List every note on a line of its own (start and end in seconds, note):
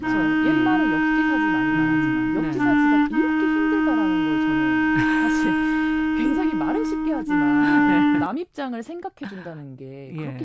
0.01 2.56 D#4
2.56 3.08 D4
3.09 7.23 D#4
7.26 8.26 D4